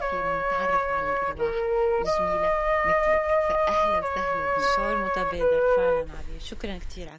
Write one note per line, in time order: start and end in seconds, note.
0.00 1.33 C#5
1.38 2.04 A#4
2.04 4.01 D#5
4.01 5.35 C#5
5.38 6.05 B4